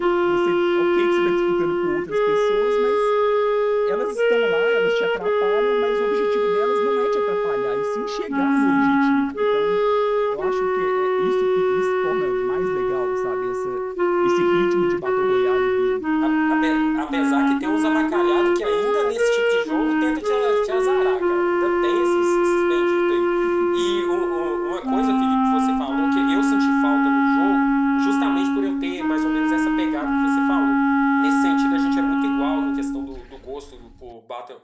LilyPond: \new Staff \with { instrumentName = "clarinet" } { \time 4/4 \tempo 4 = 58 f'2 gis'2 | ais'4 gis'2. | cis'4 gis'4 fis'2~ | fis'4. f'4 fis'4 dis'8~ |
dis'8 cis'8 dis'8 f'8 gis'8 ais'8 dis'8 gis'8 | fis'8 f'2.~ f'8 | c'4 cis'2. | dis'4 cis'2. | }